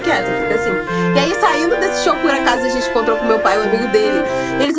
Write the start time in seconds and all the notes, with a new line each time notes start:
0.00 A#2 D4 A#4 F5
0.19 C3 D#4
0.42 D3 F4
0.65 D#3
0.85 F3 A4 C5
1.27 A#3 A#4 D5
1.69 B3 D5 G5
2.12 C4 E4 C5
2.55 F4 A5
2.79 E4
2.97 D4 D5
3.18 C4
3.41 A#3 G5
3.62 G3 A#4
3.84 C4 C5
4.03 D4
4.26 C3 E4
4.49 A#4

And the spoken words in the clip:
quieta, que fica assim. E aí, saindo desse show, por acaso, a gente encontrou com meu pai, o amigo dele. Eles